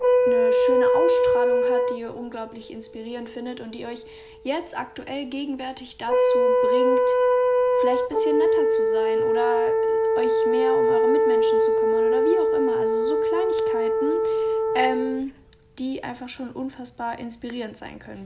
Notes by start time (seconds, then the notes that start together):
0.00 B4
2.02 A4
6.08 B4
8.12 A4